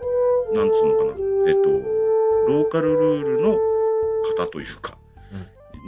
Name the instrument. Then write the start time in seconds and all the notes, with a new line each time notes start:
horn
0.00 B4
0.45 A4
1.15 G4
1.82 A4
2.73 B4
3.19 A4